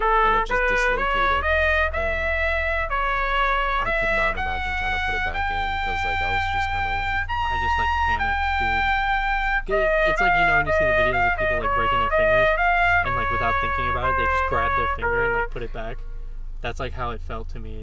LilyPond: \new Staff \with { instrumentName = "trumpet" } { \time 4/4 \tempo 4 = 124 a'4 b'4 cis''4 dis''4 | e''2 cis''2 | e''4 fis''2 g''4~ | g''2. ais''4~ |
ais''4 g''2. | dis''4 f''4 dis''4 f''8 dis''8 | cis''4 dis''4 f''4 cis''4~ | cis''4 c''4 cis''4 ais'4 | }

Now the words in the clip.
and it just dislocated, and I could not imagine trying to put it back in because like I was just kind of like, I just like panicked, dude. It's like you know when you see the videos of people like breaking their fingers, and like without thinking about it, they just grab their finger and like put it back. That's like how it felt to me.